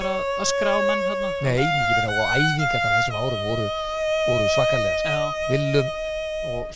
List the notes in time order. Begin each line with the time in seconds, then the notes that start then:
0.00 C#5
1.57 F5
2.07 F#5
2.58 F5
3.10 D#5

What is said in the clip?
að öskra á menn hérna. Nei, ég meina og æfingarnar þessum árum voru, voru svakalega sko. Já, Willum og